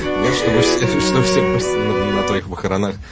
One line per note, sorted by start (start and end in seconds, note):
0.00 0.79 B3
0.00 0.41 D4
0.00 0.39 F#4
0.00 0.80 D5
0.39 0.81 E4
0.39 0.79 G#4
0.79 1.59 F#3
0.79 2.39 F#4
0.79 1.60 A#4
0.79 1.60 C#5
1.60 2.39 B3
1.60 2.39 B4
1.60 2.39 D5